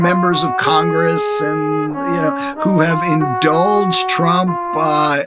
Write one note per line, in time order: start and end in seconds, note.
0.00 0.31 F4
0.31 0.62 F#4
0.62 1.90 G#4
1.93 2.55 C#4
2.55 2.87 D#4
2.88 3.19 F4
3.19 4.46 F#4
4.46 5.10 F4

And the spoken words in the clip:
members of Congress and you know who have indulged Trump uh,